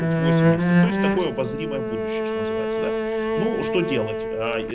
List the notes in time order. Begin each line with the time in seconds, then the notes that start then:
0.00 E3
0.58 F3
0.88 G3
1.17 A3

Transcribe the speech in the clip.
быть, 8 месяцев. То есть такое обозримое будущее, что называется. Да? Ну, что делать? А,